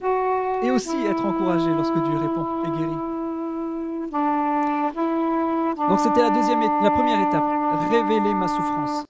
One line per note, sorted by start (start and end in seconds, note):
0.00 0.81 F#4
0.81 4.09 E4
4.09 4.92 D4
4.92 5.74 E4
5.74 9.03 D4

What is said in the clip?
et aussi être encouragé lorsque Dieu répond et guérit. Donc c'était la, deuxième, la première étape, révéler ma souffrance.